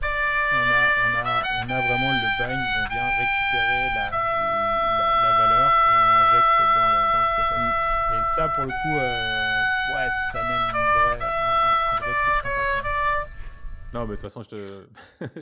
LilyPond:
\new Staff \with { instrumentName = "oboe" } { \time 4/4 \tempo 4 = 145 d''2. e''8 fis''8 | g''2 fis''4 g''4~ | g''2 e''2~ | e''1~ |
e''1~ | e''4 fis''2.~ | fis''4 e''4 d''4 e''4~ | e''4 d''4 cis''4 d''4 | }